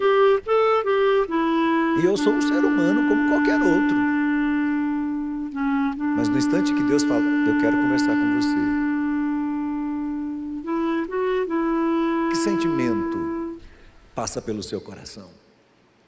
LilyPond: \new Staff \with { instrumentName = "clarinet" } { \time 4/4 \tempo 4 = 141 g'4 a'4 g'4 e'4~ | e'4 d'2.~ | d'1~ | d'4 cis'4 d'2~ |
d'1~ | d'1~ | d'4 e'4 fis'4 e'4~ | e'1 | }